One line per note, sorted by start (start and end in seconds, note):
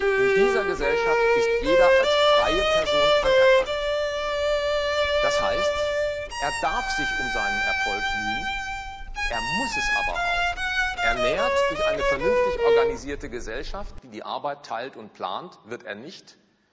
0.00 0.78 G4
0.81 1.62 A#4
1.64 2.03 C5
2.03 2.43 D5
2.43 2.84 D#5
2.85 3.23 D5
3.23 3.63 C5
3.65 6.29 D5
6.30 6.64 A#5
6.64 9.07 G5
9.15 9.32 G#5
9.32 9.71 A#5
9.71 10.12 G#5
10.14 10.55 F5
10.55 10.96 F#5
10.96 11.16 F5
11.16 11.36 D#5
11.37 11.75 C#5
11.75 11.95 D#5
11.98 12.18 C#5
12.19 12.56 B4
12.56 12.97 A#4